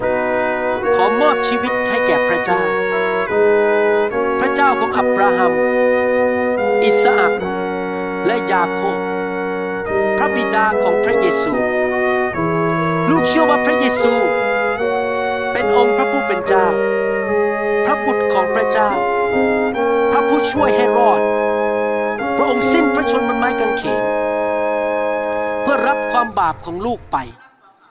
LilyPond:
<<
  \new Staff \with { instrumentName = "trumpet" } { \time 4/4 \tempo 4 = 73 b'4 cis''4 dis''4 cis''4 | b'4 cis''4 dis''2 | f''4 fis''2. | dis''4 e''4 dis''4 cis''4 |
dis''4 f''4 fis''4 f''4 | dis''2. f''4 | g''4 gis''2 f''4 | g''4 gis''2. | }
  \new Staff \with { instrumentName = "horn" } { \time 4/4 fis'2 b'4 ais'4 | gis'4 fis'2. | gis'4 ais'2.~ | ais'4 gis'4 fis'4 gis'8 ais'8 |
b'2 cis''2~ | cis''2 c''4 gis'4 | ais'4 c''2 gis'4 | ais'4 c''2. | }
  \new Staff \with { instrumentName = "trombone" } { \time 4/4 dis'4 fis'2~ fis'8 e'8 | dis'4 cis'4 b2~ | b4 cis'2. | dis'8 cis'8 b8 cis'8 dis'8 fis'8 e'4 |
fis'4 gis'4 fis'4 gis'4 | ais'4 gis'4. fis'8 f'8 dis'8 | cis'4 dis'2 cis'4~ | cis'4 dis'2. | }
  \new Staff \with { instrumentName = "tuba" } { \time 4/4 b4 ais4 b4 fis4 | gis4 ais4 b2 | gis4 fis2. | g4 gis8 ais8 b4 e4 |
b4 ais8 gis8 ais4 gis4 | g4 gis2 cis'8 c'8 | ais4 gis2 cis'8 c'8 | ais4 gis2. | }
>>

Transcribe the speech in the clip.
ขอมอบชีวิตให้แก่พระเจ้าพระเจ้าของอับราฮัมอิสอักและยาโคบพระบิดาของพระเยซูลูกเชื่อว่าพระเยซูเป็นองค์พระผู้เป็นเจ้าพระบุตรของพระเจ้าพระผู้ช่วยให้รอดพระองค์สิ้นพระชนบนไม้กางเขนเพื่อรับความบาปของลูกไป